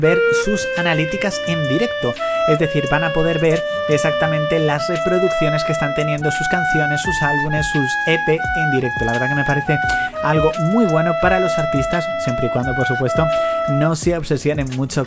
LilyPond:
\new Staff \with { instrumentName = "clarinet" } { \time 4/4 \tempo 4 = 138 ais'4 c''2 d''4~ | d''4 e''4 cis''2 | d''2. e''4~ | e''2~ e''16 fis''4.~ fis''16~ |
fis''16 a''4 gis''2 fis''8.~ | fis''16 gis''2 fis''4 dis''8.~ | dis''16 e''2.~ e''8.~ | e''4 fis''4 e''2 | }